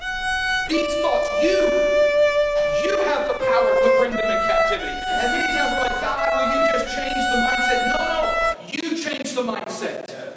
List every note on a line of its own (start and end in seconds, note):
0.00 0.68 F#5
0.72 3.39 D5
3.39 4.07 C5
4.11 4.79 E5
4.79 6.15 F#5
6.17 6.85 E5
6.85 8.22 F#5
8.22 8.54 E5